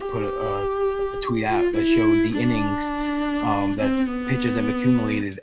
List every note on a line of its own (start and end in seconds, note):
0.00 1.46 G4
1.49 1.73 F4
1.73 2.31 E4
2.33 3.78 D4
3.78 4.06 C4
4.06 5.23 B3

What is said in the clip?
put a, a tweet out that showed the innings um, that pitchers have accumulated